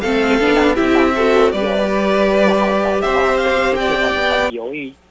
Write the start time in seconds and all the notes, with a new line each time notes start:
0.00 A3 C4 A4 F5
0.40 B3 D4
0.74 C4 E4 G4 E5
1.15 F#4 A4
1.51 G3 G4 B4 D5
3.01 C4 C5 E5
3.37 F5
3.75 D5 G5
4.15 B3